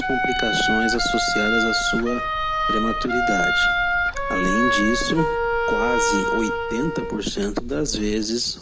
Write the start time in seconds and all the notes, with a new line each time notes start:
0.00 F#5
0.98 F5
2.05 D#5
3.08 F5
4.14 C#5
5.15 A#4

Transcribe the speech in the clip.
complicações associadas à sua prematuridade. Além disso, quase 80% das vezes